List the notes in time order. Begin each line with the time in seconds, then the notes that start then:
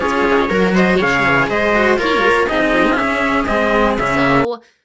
0.00 C#4 F4 G#4 C#5
0.49 F#3 F#4 A#4
0.74 C5 D#5
0.97 C#3 G#4 C#5 F5
1.49 G#3 C5 D#5
1.75 F#4
1.97 A#3 F4 A#4 C#5
2.47 C4 D#4 G#4 D#5
2.94 C#4 E5
3.46 G#3 C4 D#5
3.97 C#3 C#4 E5